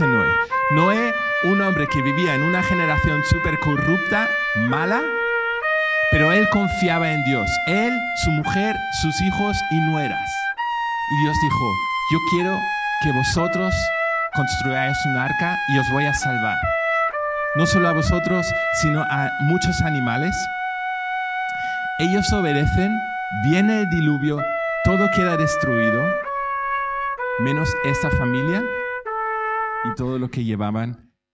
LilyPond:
\new Staff \with { instrumentName = "trumpet" } { \time 4/4 \tempo 4 = 64 ais'8 c''8 d''4 c''2 | d''4 ais'4 dis''4 f''4~ | f''4 g''2~ g''16 ais''8.~ | ais''16 c'''4 gis''4 e''4 fis''8.~ |
fis''16 gis''4 fis''8 e''8 d''4 e''8.~ | e''16 fis''2.~ fis''8.~ | fis''2 e''4 d''4 | cis''4 b'2 a'4 | }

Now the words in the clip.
en Noé. Noé, un hombre que vivía en una generación súper corrupta, mala, pero él confiaba en Dios. Él, su mujer, sus hijos y nueras. Y Dios dijo, yo quiero que vosotros construyáis un arca y os voy a salvar no solo a vosotros, sino a muchos animales. Ellos obedecen, viene el diluvio, todo queda destruido, menos esta familia y todo lo que llevaban